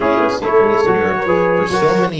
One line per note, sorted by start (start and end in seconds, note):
0.00 0.42 C#4
0.00 0.19 C#4
0.00 0.40 E4
0.00 0.42 G#4
0.19 0.40 B3
0.41 0.62 A3
0.41 0.85 E4
0.41 1.15 A4
0.41 2.09 C#5
0.63 0.84 G#3
0.86 1.25 F#3
0.86 1.27 F#4
1.18 1.26 A#4
1.25 1.68 F3
1.25 1.70 G#4
1.25 1.68 B4
1.70 2.09 F#3
1.70 2.09 F#4
1.70 2.09 A#4